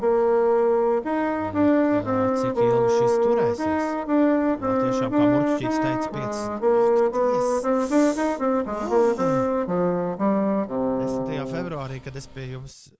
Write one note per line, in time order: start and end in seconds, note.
0.00 1.02 A#3
1.04 1.53 D#4
1.53 2.04 D4
2.04 2.55 C4
2.55 3.56 A#3
3.57 4.06 D#4
4.06 4.57 D4
4.61 5.10 C4
5.10 5.60 D4
5.61 6.11 D#4
6.11 6.60 G#3
6.60 7.11 A#3
7.11 7.62 B3
7.62 7.87 C4
7.89 8.15 D4
8.15 8.39 D#4
8.39 8.64 C4
8.65 8.89 G#3
8.89 9.14 A#3
9.16 9.67 C4
9.67 10.17 F3
10.17 10.67 G3
10.67 11.69 C3